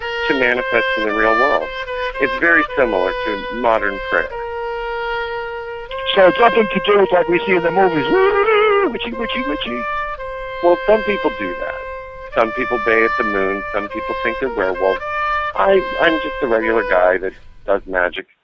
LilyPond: \new Staff \with { instrumentName = "oboe" } { \time 4/4 \tempo 4 = 112 ais'4 c''4 d''4 c''8 b'8 | c''8 d''8 b'2 c''4 | ais'2. c''4~ | c''4 ais'2.~ |
ais'4 c''4 d''4 c''4~ | c''2. d''4~ | d''2 c''4 ais'8 c''8 | d''4 c''2 b'4 | }